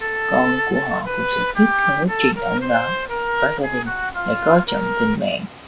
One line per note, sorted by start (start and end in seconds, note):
0.00 1.03 A4
1.05 1.54 B4
1.54 2.06 G4
2.08 2.33 A4
2.35 2.60 A#4
2.60 3.08 C5
3.08 3.60 A#4
3.62 3.85 G#4
3.85 4.11 F#4
4.14 4.66 F4
4.66 5.17 A#4